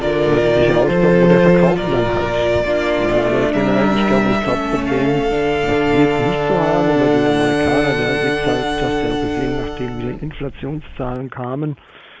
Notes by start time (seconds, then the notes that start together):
0.00 D3 F4 A#4 D5
0.42 D#3
0.87 F3 A4 C5
1.76 A#2 A#4 D5
2.64 A#3 D4 F4
3.11 A3
3.52 G3 A#4 E5
4.42 A3 C#4 A4
4.85 F5
5.29 D3 D4
6.60 F#5